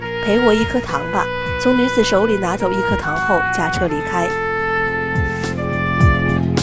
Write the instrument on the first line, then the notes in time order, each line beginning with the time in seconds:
oboe
0.00 A#4
0.89 B4
2.59 A#4
3.02 F#4
3.88 A4
5.56 D5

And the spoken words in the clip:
：“赔我一颗糖吧。”从女子手里拿走一颗糖后，驾车离开。